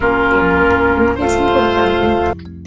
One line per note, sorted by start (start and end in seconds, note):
0.00 1.18 A#3
0.00 1.18 C#4
0.00 1.14 F4
0.00 1.17 A#4
1.14 2.33 A3
1.14 2.33 F4
1.14 2.32 C5
1.14 2.33 F5